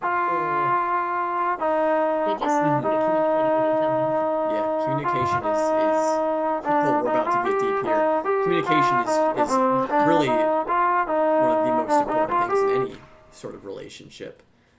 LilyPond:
\new Staff \with { instrumentName = "trombone" } { \time 4/4 \tempo 4 = 149 f'1 | dis'2 d'4 dis'4~ | dis'1~ | dis'8 f'4 dis'2~ dis'8~ |
dis'8 d'4 dis'8 f'8 g'4 dis'8~ | dis'8 g'4 f'4 dis'8. d'16 c'8~ | c'8 d'4 dis'4 f'4 dis'8~ | dis'4. d'8 dis'8 f'8 g'4 | }